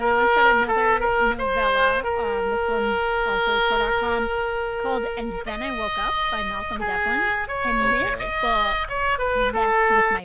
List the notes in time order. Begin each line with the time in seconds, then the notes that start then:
0.00 A#4
0.67 A4
0.99 A#4
1.38 C5
2.03 A#4
5.46 D#5
6.79 G#4
7.48 C#5
8.18 D#5
8.89 C#5
9.18 B4
9.53 A4